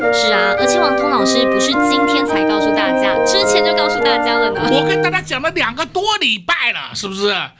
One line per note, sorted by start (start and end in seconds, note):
0.00 0.57 A#3
0.00 0.31 A#4
0.00 1.14 D5
0.00 0.57 F5
0.32 0.56 G#4
0.56 1.17 B3
0.56 1.69 G4
0.56 0.99 G5
0.99 1.13 F5
1.15 1.72 C4
1.15 1.71 C5
1.15 1.71 D#5
1.71 2.29 D4
1.71 2.28 F4
1.71 2.83 A#4
1.71 2.27 F5
2.28 3.98 D#4
2.28 2.56 D#4
2.28 3.40 G5
2.56 2.83 D4
2.83 3.12 C4
2.83 3.97 C5
3.13 3.41 A#3
3.40 3.97 G#3
3.40 4.53 F5
3.97 4.54 A#3
3.97 4.55 D4
3.97 5.11 A#4
4.53 5.14 D#3
4.53 5.14 A#3
4.53 5.10 G5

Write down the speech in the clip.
是啊，而且王通老师不是今天才告诉大家，之前就告诉大家了呢。我跟大家讲了两个多礼拜了，是不是？